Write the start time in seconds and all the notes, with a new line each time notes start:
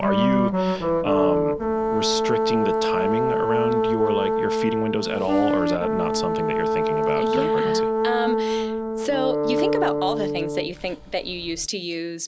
0.00 G3
0.51 F#3
0.79 E3
1.02 D3
1.58 A3
5.26 D4
5.79 A3
9.08 D3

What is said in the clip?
Are you um, restricting the timing around your like your feeding windows at all, or is that not something that you're thinking about during Yeah. pregnancy? Um, so you think about all the things that you think that you used to use